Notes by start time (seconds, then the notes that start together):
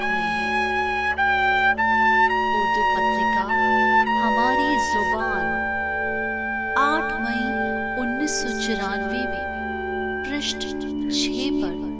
0.00 G#5
1.17 G5
1.77 A5
2.29 A#5
3.48 A5
4.05 A#5
5.18 G5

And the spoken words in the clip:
हुए हैं। उर्दू पत्रिका हमारी ज़ुबान 8 मई उन्नीस सौ चौरानवे में पृष्ठ छ पर